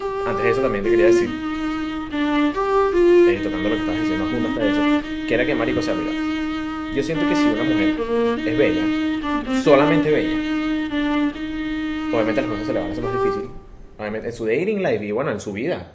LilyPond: \new Staff \with { instrumentName = "viola" } { \time 4/4 \tempo 4 = 143 g'2 f'4 dis'4~ | dis'4 d'4 g'4 f'4 | dis'2. d'4 | dis'1~ |
dis'4 d'4 dis'4 ais4 | dis'2 d'8 c'8 d'4 | dis'2 d'4 dis'4~ | dis'2. g'4 | }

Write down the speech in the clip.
antes de eso también te quería decir, eh, tocando lo que estabas diciendo, juntaste de eso, que era que, marico, o sea, mira, yo siento que si una mujer es bella, solamente bella, obviamente las cosas se le van a hacer más difícil. Obviamente en su dating life y bueno, en su vida.